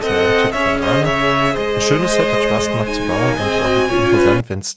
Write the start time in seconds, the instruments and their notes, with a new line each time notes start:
0.00 cello C4, viola A4, violin D#5 F#5
0.51 cello C#4, viola G#4, violin C#5 E5
0.82 violin C5 D#5
1.04 cello C#3, violin C#5 E5
1.53 cello G#3, violin C5 D#5
2.86 viola D#4, violin G#5
3.09 cello A#3, violin C#5
3.36 cello C4, viola G#4, violin D#5
3.63 viola F#4
3.88 cello C#4, viola F4, violin C#5
4.13 violin B4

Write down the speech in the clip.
Das war ja ein Tipp von Arne. Ein schönes Set, hat Spaß gemacht zu bauen und ist auch wirklich imposant, wenn es